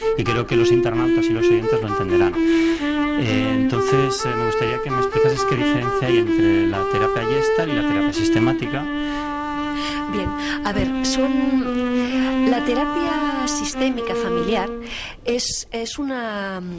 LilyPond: \new Staff \with { instrumentName = "viola" } { \time 4/4 \tempo 4 = 129 a'8 g'8 f'4 e'4 f'8 a'8 | g'8 f'8 e'4 d'4 c'4 | g'4 a'4. g'8 a'8 g'8 | d'8 g'8 f'8 e'4 g'4 a'8~ |
a'8 d'4 e'4 d'4.~ | d'2. c'4~ | c'4 b4 c'4 d'4~ | d'4. c'8 ais2 | }